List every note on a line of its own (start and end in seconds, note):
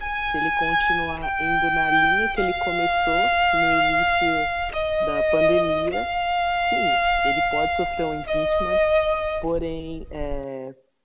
0.00 1.18 G#5
1.21 2.36 G5
2.36 4.72 F5
4.73 5.90 D#5
5.91 8.26 F5
8.26 9.44 D#5